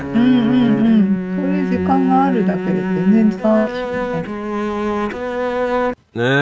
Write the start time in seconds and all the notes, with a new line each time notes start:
0.00 C#3
0.86 F#3
3.38 B3
4.26 G#3
5.12 B3